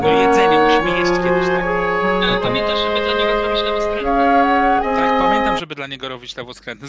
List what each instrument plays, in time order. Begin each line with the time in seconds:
0.00 bassoon A#3, clarinet C#4, oboe C#5, flute F#5
0.45 clarinet D#4
0.80 bassoon F3, clarinet F4, flute G#5
1.19 clarinet F#4, oboe C5
1.60 clarinet G#4, oboe C#5
2.01 bassoon F#3
2.40 bassoon G#3, oboe C5, flute D#5
3.99 bassoon C#4, oboe C#5, flute F5
4.42 flute F#5
4.80 bassoon C4, oboe D#5, flute G#5